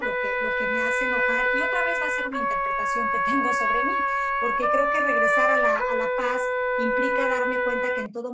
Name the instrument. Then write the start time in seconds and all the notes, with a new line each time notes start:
trumpet
0.01 B4
2.32 C#5
4.62 D5
5.79 B4